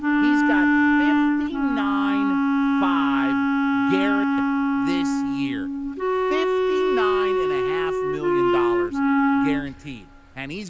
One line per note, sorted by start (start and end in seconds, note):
0.00 1.48 D4
1.51 5.95 C#4
5.96 8.19 F#4
8.19 8.89 F4
8.89 9.63 C#4